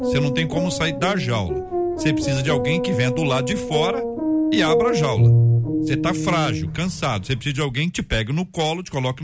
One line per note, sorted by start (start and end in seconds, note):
0.00 0.49 B3
0.52 1.00 C#4
1.00 1.48 F#3
1.48 1.71 F#4
1.71 1.96 F4
1.96 2.21 D#4
2.21 2.46 C#4
2.48 3.69 B3
3.69 4.17 A#3
4.17 4.65 D#4
4.66 5.15 A#3
5.15 5.64 A#2
5.64 6.62 D#3